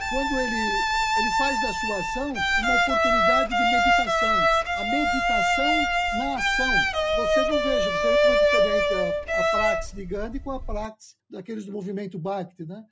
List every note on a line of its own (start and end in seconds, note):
0.00 2.31 A5
2.34 2.62 G5
2.62 2.88 F5
2.88 3.46 E5
3.51 4.06 F5
4.06 4.64 E5
4.65 6.36 F5
6.36 6.93 G5
6.93 7.51 D#5
7.51 9.24 D5
9.27 9.85 E5